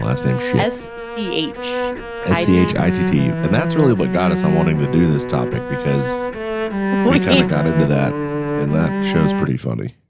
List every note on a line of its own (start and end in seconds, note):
0.01 0.79 B3
0.79 1.55 A#3
1.55 1.94 B3
1.98 2.35 A#3
2.35 2.75 G#3
2.77 3.16 F#3
3.16 3.95 E3
3.95 4.73 F#3
4.73 5.52 B2
5.54 6.33 B3
6.33 6.71 A3
6.71 7.10 G3
7.10 7.50 F#3
7.50 7.89 E3
7.89 8.67 D3
8.67 9.46 G3